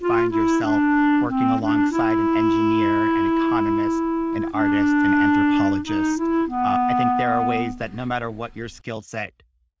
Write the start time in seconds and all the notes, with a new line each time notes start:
0.00 F4
0.30 E4
0.62 D4
1.27 C4
1.61 D4
1.91 E4
4.53 D4
5.84 D#4
6.17 E4
6.47 B3